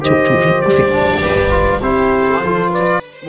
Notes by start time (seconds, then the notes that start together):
0.00 D#3 G4 C5 D#5
0.33 F3
0.61 G3 D5
0.92 D4
1.20 G4 B4
1.50 F4
1.80 C4 E4 G4 C5
2.43 F3 F4 A4
2.69 B4 D5